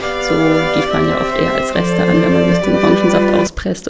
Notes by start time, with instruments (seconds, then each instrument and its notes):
0.00 cello B3, viola G4, violin D5 F5
0.89 cello C4, violin E5
1.30 violin C5
1.74 cello F3, viola A4, violin D5
2.60 cello G3, viola G4, violin B4
3.05 viola F4